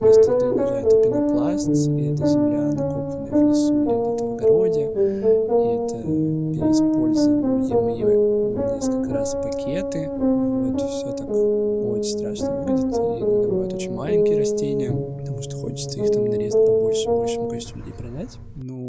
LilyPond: \new Staff \with { instrumentName = "tuba" } { \time 4/4 \tempo 4 = 109 a8 b8 cis'8 a8 d'4 d4 | d'4 cis'4 d'4 ais4 | a4 g8 a8 ais4 dis4 | dis'4 d'8 c'8 ais8 gis4 cis'8 |
c'8 cis'2 c'4 cis'8~ | cis'8 gis2 cis'8 c'8 ais8 | gis8 fis4 gis4. cis4~ | cis4 gis4 a4 ais4 | }